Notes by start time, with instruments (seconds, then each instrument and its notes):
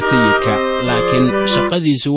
0.00 bassoon D#4, clarinet G4, oboe A#4, flute D#5
0.40 bassoon C4, oboe C5
0.84 bassoon F3, clarinet G#4, flute D5
1.27 bassoon G3, clarinet G4, oboe B4
1.49 clarinet F4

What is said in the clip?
sayidka laakiin shaqadiisu